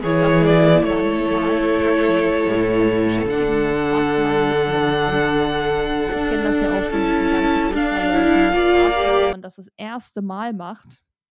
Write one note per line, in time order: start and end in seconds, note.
0.00 0.83 E3
0.00 3.29 E4
0.00 0.81 G#4
0.00 0.43 C#5
0.43 0.84 D5
0.83 2.45 A3
0.83 8.55 A4
0.83 3.27 C#5
2.46 3.24 A2
3.24 6.08 D3
3.24 6.92 D4
3.24 6.91 F#5
6.12 6.90 D4
6.90 7.71 C#4
6.90 7.73 E4
6.90 7.72 A5
7.73 8.52 D4
7.73 8.13 D4
7.73 9.33 F5
8.13 8.52 E4
8.52 9.33 A#3
8.52 8.92 F4
8.52 9.33 D5
8.96 9.33 G4